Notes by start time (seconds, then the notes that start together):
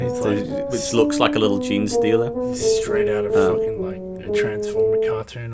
0.00 B3
0.49 C#4
0.94 D4
1.41 B3
1.91 A#3
2.34 B3
2.60 A3
2.87 G#3
3.29 A3
3.76 F#3
4.26 G#3
4.73 A3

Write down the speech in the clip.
he's so- like which looks like a little genestealer. straight out of Um, fucking like a Transformer cartoon